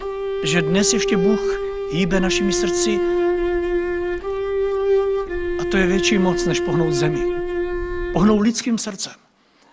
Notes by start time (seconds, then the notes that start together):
0.00 G4
2.10 F4
4.22 G4
5.27 F4